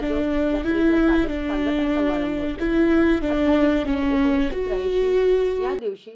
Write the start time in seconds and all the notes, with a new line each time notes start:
0.00 D4
0.64 E4
1.28 D4
2.59 E4
3.21 D4
3.85 C#4
4.51 F#4